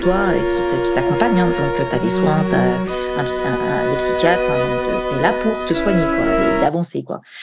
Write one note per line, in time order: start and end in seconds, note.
0.00 1.90 A#3
0.00 1.91 F4
0.00 2.86 A#4
0.00 2.87 C#5
1.90 2.86 F#3
1.90 5.73 F#4
2.87 5.73 B3
2.87 6.21 B4
2.87 5.73 D#5
5.73 6.68 C#4
5.73 6.68 E4
5.73 6.68 E5
6.23 6.68 A#4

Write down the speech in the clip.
toi et qui t'accompagne, hein, donc tu as des soins, tu as un, un, des psychiatres, donc tu es là pour te soigner quoi, d'avancer quoi.